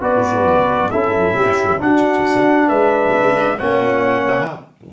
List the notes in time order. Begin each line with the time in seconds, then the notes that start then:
0.00 B3 F#4 B4 D5
0.90 C#4 E4 A4 E5
1.36 G4
1.79 D4 F#4 F#5
2.68 G#3 B4 E5
3.58 A#3 C#4 C#5 F#5